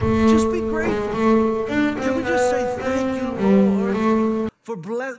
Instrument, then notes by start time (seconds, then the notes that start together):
double bass
0.00 A3
0.86 G#3
1.13 A3
1.68 D4
1.98 C4
2.23 B3
2.80 C4
3.37 G3
3.93 A3